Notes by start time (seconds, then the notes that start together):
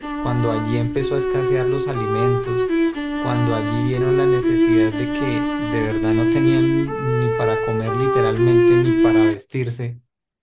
0.02 D4
0.98 F#4
1.94 G4
2.45 F#4
2.68 E4
2.94 D4
3.93 F#4
4.42 E4
4.91 D4
5.89 E4
6.87 A4
7.86 G4
8.36 F4
8.84 E4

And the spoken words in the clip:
Cuando allí empezó a escasear los alimentos, cuando allí vieron la necesidad de que de verdad no tenían ni para comer literalmente ni para vestirse